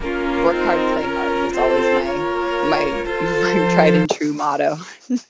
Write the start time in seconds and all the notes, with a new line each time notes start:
0.00 A#3 C#4 F4 A#4
0.51 C4 D#4
0.98 C#4 F4 A#4
1.52 C4 A4 C5
2.03 A#3 A#4 C#5
3.04 F4 A4 C5
3.56 F3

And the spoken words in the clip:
work hard, play hard was always my my my tried and true motto.